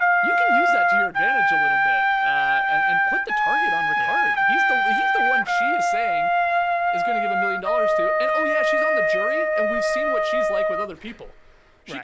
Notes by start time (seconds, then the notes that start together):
0.00 F5
1.14 G5
3.27 G#5
4.36 G5
5.45 F5
7.64 D#5